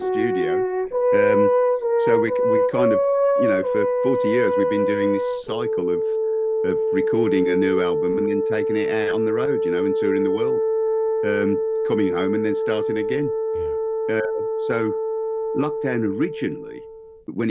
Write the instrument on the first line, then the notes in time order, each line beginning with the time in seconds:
horn
0.00 F#4
0.91 B4
1.81 A#4
2.27 B4
2.72 C#5
3.62 B4
5.47 A4